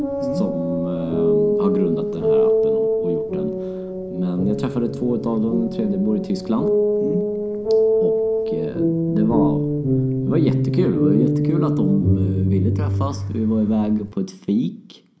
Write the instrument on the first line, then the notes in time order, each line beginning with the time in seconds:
tuba
0.00 C#4
1.11 G#3
2.21 A3
3.29 F#3
4.38 C#3
5.49 F#3
6.58 G#3
7.64 A3
8.75 E3
9.30 D3
9.82 C3
10.92 D3
12.02 G2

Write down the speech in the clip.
Mm. som eh, har grundat den här appen och, och gjort den. Men jag träffade två av dem, den tredje bor i Tyskland. Mm. Och eh, det var, det var jättekul. Det var jättekul att de ville träffas. Vi var iväg på ett fik